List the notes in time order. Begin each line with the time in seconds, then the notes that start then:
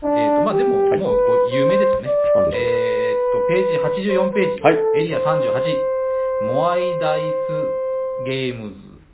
0.02 D4
0.50 G4
1.04 B4
1.50 C5
2.05 D5
2.53 B4
4.07 C5
4.32 B4
4.60 A4
5.09 C5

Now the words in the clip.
えーっと、まあでも、はいもうこう有名ですね えーっと、ページ84ページ、はいエリア38、モアイダイスゲームズ